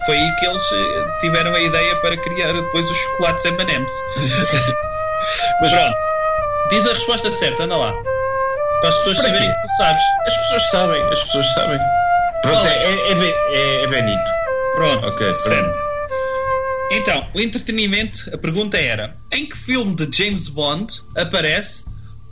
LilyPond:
\new Staff \with { instrumentName = "flute" } { \time 4/4 \tempo 4 = 112 f''4 d''4 dis''4 d''4 | c''1 | d''4 dis''4 f''4 dis''4 | d''4 ais'2 c''4 |
d''4 e''4 g''4 e''4 | d''4 e''4 f''4 e''4 | d''2 e''4 c''4 | d''2 c''2 | }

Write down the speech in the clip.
Foi aí que eles eh, tiveram a ideia para criar depois os chocolates M&M's. Mas Pronto. Diz a resposta certa, anda lá. Para as pessoas Para saberem quê? que tu sabes. as pessoas sabem, as pessoas sabem. Pronto, é, é? é, é, é- é Benito. Pronto. Ok, certo. pronto. Então, o entretenimento, a pergunta era: em que filme de James Bond aparece